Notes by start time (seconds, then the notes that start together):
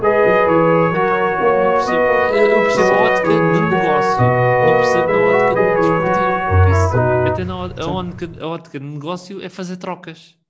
0.00 G#3 G#4 B4 D#5
0.25 F#3
0.46 E3 C#5
0.91 F#3 F#4 A#4
1.40 A#3 C#5
1.82 B3 B4 D#5
2.07 A#3
2.28 G#3 E4 E5
2.76 F#3 F#4 D#5
3.23 E3 G#4 C#5
3.69 F#3 F#4 A#4
4.17 B2 B4 D#5
4.60 A#3
5.06 G#3 E4 E5
5.31 F#4
5.55 F#3 G#4 D#5
5.75 E3 C#5
6.02 F#3 F#4
6.46 F#2 A#4
6.70 E4
6.90 B2 D#4 F#4 B4